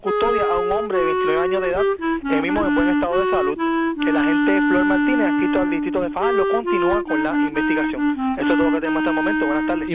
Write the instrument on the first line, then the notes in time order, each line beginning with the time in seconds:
clarinet
0.03 G#4
0.90 F#4
1.74 G4
1.98 E4
2.21 C#4
2.45 D4
2.55 E4
2.61 D4
3.09 F#4
3.55 E4
3.95 D4
6.18 G4
6.62 F4
7.04 D#4
7.28 D4
7.51 D#4
7.94 D4
8.14 C4
8.38 D4
8.81 D#4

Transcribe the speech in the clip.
custodia a un hombre de 29 años de edad, el mismo en buen estado de salud. El agente Flor Martínez, escrito al distrito de Fajardo, continúa con la investigación. Eso es todo lo que tenemos hasta el momento. Buenas tardes. Y